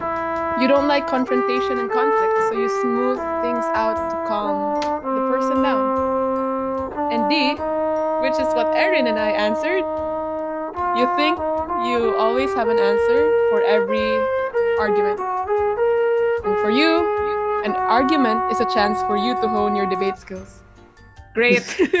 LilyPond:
\new Staff \with { instrumentName = "trombone" } { \time 4/4 \tempo 4 = 95 e'2 g'4 a'4 | g'4 e'2 d'4 | c'2. d'4 | dis'1~ |
dis'4 f'4 dis'8 f'8 g'4 | ais'2 c''4 ais'8 gis'8 | fis'8 gis'8 ais'4 gis'2 | fis'1 | }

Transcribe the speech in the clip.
you don't like confrontation and conflict, so you smooth things out to calm the person down. And D, which is what Erin and I answered, you think you always have an answer for every argument. And for you, an argument is a chance for you to hone your debate skills. Great.